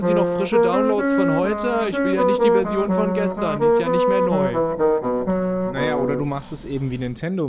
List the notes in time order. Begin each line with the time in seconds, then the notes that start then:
0.00 F3
0.51 A#3
0.70 C4
0.97 C#4
1.42 G#3
1.91 C#4
2.15 B3
2.38 A#3
2.63 G#3
2.87 F#3
3.35 G#3
3.59 A#3
3.82 B3
4.29 F#3
4.52 E3
4.77 D#3
5.01 B2
5.25 F#3
5.74 B2